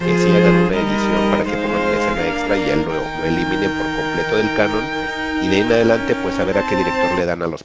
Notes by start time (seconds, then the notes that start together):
0.00 F3 F4 G#4 C5
0.72 G3 D#4 A#4 D#5
1.44 G#3 C5 F5
2.17 A#3 D4 A#4
2.86 D#3 D#4 G5
5.04 D#4
5.79 C#4
6.49 C4 C5 A5